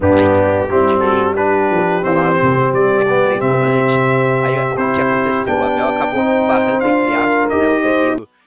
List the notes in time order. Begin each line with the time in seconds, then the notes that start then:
0.00 G2 B3 D4 G4
0.70 G3 C4 E4
0.99 F#4 A4
1.35 D4 G4 B4
1.70 F3
2.02 E3 C4 C5
2.42 C3
2.72 G3 D5
3.08 B3
3.39 C3 C4 E5
4.76 C4 E4 C5
5.46 B3 D4 G5
6.14 C4 D#4 C5
6.80 D4 F4 F5
7.13 A#4
7.49 D#4 G4 D#5
7.82 C5